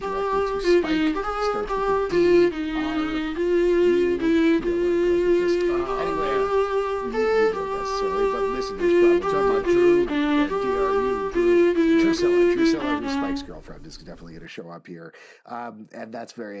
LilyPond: \new Staff \with { instrumentName = "viola" } { \time 4/4 \tempo 4 = 143 g'4. f'8 dis'8. g'16 gis'4 | g'4 f'4 dis'2 | f'2 e'4 f'4~ | f'2 g'2~ |
g'4 a'4 g'2~ | g'4 f'4 g'4 f'4 | d'4 g'2 f'4 | e'4 f'4 e'8 d'8 cis'4 | }